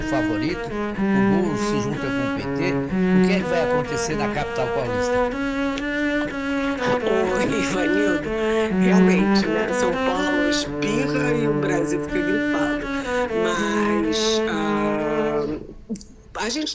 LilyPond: \new Staff \with { instrumentName = "cello" } { \time 4/4 \tempo 4 = 124 dis'4 ais8 gis8 g4 gis4 | cis'4 cis4 fis4 b4 | ais8 gis8 ais4 b4 cis'4 | d'4 cis'4 b8 a8 b8 cis'8 |
d'4 a4 fis4 g8 a8 | b8 c'8 d'4 d2~ | d4 d'4. cis'8 b8 a8 | gis4 a4 gis4 a4 | }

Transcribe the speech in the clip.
favorito? O Boulos se junta com o PT? O que é que vai acontecer na capital paulista? O Ivanildo, realmente, né? São Paulo espirra e o Brasil fica gripado. Mas uh, a gente